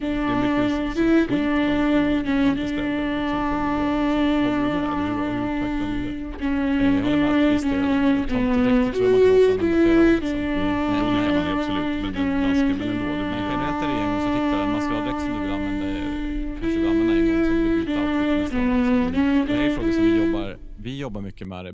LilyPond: \new Staff \with { instrumentName = "viola" } { \time 4/4 \tempo 4 = 94 d'4. e'8 d'4. cis'8 | d'1~ | d'2 cis'4 d'4 | cis'4 b4 fis'4 e'4 |
d'2. cis'4 | d'1~ | d'2 e'2 | d'4 b4 cis'8 d'8 e'4 | }